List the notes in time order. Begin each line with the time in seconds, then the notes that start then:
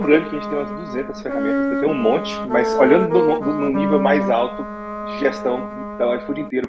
0.00 G#3
1.27 C#4
1.86 G#3
2.48 A3
3.08 A#3
3.39 G#3
3.72 G3
4.35 G#3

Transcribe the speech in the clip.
grande que a gente tem umas 200 ferramentas, tenho um monte, mas olhando no nível mais alto de gestão do iFood inteiro,